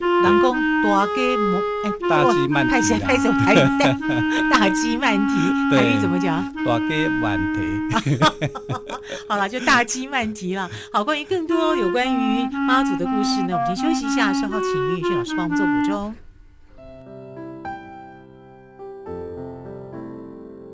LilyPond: \new Staff \with { instrumentName = "clarinet" } { \time 4/4 \tempo 4 = 120 f'4 dis'4 gis'2 | f'4 dis'4 cis'2 | dis'2 cis'2~ | cis'4 dis'2. |
gis'1~ | gis'2. f'4 | c'4 cis'4 c'4 ais8 c'8 | cis'4 fis'4 f'8 dis'8 d'4 | }